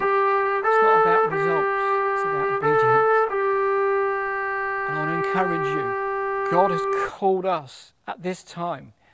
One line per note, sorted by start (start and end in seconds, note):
0.00 0.63 G4
0.63 1.29 A4
1.30 2.62 G4
2.62 3.28 A4
3.29 7.08 G4